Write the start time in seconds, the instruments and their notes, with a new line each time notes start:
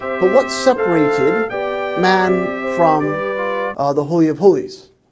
0.00 tuba C4, trombone G4, horn C5, trumpet E5
0.75 tuba A3, trombone A4, trumpet F5
1.49 tuba B3, trombone G4, horn D5, trumpet G5
2.23 tuba C4, trumpet E5
2.62 horn C5
2.99 tuba G3, horn B4, trumpet D5
3.36 trombone F4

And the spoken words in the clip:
but what separated man from uh, the Holy of Holies?